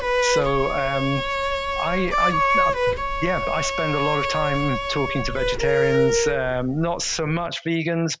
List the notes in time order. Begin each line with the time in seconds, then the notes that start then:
0.00 B4
0.45 C#5
2.11 D5
2.31 C#5
2.73 B4
2.97 C#5
5.35 B4
5.59 A#4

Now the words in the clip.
So um, I, I, yeah, I spend a lot of time talking to vegetarians, um, not so much vegans,